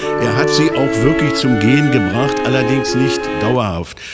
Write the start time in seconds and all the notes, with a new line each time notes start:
0.00 D3 F#4 A4 D5
0.69 C#4 E4 E5
1.40 D4 F#5
2.12 C4 D#4 G#4 G#5
2.86 C#4 F4
3.19 C4 D#4